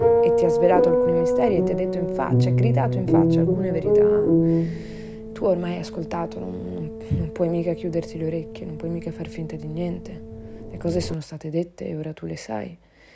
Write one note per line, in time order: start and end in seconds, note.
0.00 0.75 A#3
0.75 1.52 B3
1.56 2.30 F#3
2.30 3.07 B2
3.08 3.45 E3
3.45 3.83 F#3
3.84 4.23 G#3
4.25 4.63 E3
4.63 11.14 A3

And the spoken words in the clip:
e ti ha svelato alcuni misteri e ti ha detto in faccia, ha gridato in faccia alcune verità. Tu ormai hai ascoltato, non, non, puoi mica chiuderti le orecchie, non puoi mica far finta di niente le cose sono state dette e ora tu le sai